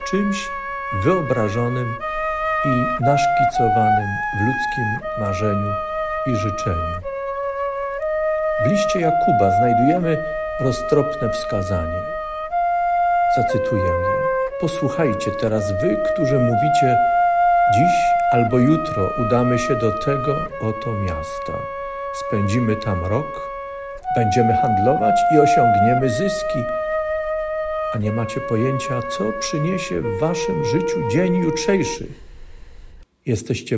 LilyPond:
\new Staff \with { instrumentName = "flute" } { \time 4/4 \tempo 4 = 60 cis''2 dis''4 f''8 fis''8 | gis''4 dis''2 cis''4 | dis''4 f''4 dis''2~ | dis''8 f''4 c''4 cis''4 dis''8~ |
dis''8 f''2 dis''4.~ | dis''8 cis''2.~ cis''8 | fis''4 f''4 dis''2 | cis''2 ais'2 | }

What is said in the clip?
czymś wyobrażonym i naszkicowanym w ludzkim marzeniu i życzeniu. W liście Jakuba znajdujemy roztropne wskazanie. Zacytuję je. Posłuchajcie teraz wy, którzy mówicie, dziś albo jutro udamy się do tego oto miasta. Spędzimy tam rok, będziemy handlować i osiągniemy zyski, a nie macie pojęcia, co przyniesie w waszym życiu dzień jutrzejszy. Jesteście